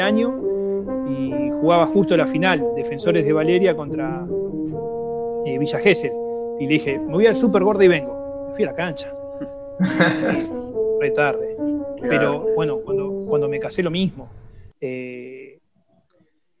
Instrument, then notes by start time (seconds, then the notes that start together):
tuba
0.01 C4
0.41 G3
0.86 C4
1.30 D4
1.72 D#4
2.15 C4
2.58 A#3
3.00 G#3
3.41 A#3
3.87 D#3
4.06 F3
4.29 G3
4.48 D#3
4.73 A#3
6.87 D#4
7.06 C#4
7.29 C4
7.73 C#4
9.86 D#4
10.32 E4
10.50 B3
10.73 A3
11.58 D4
11.77 C#4
12.02 B3
12.41 A3
12.87 G3
13.26 A3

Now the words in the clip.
año y jugaba justo la final, Defensores de Valeria contra eh, Villa Gesell. Y le dije, me voy al Super Gordo y vengo. Fui a la cancha. Retarde. Pero bueno, cuando, cuando me casé lo mismo. Eh,